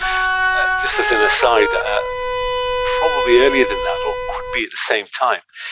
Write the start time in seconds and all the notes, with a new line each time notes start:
0.00 F#4
0.92 G#4
1.38 A#4
1.83 B4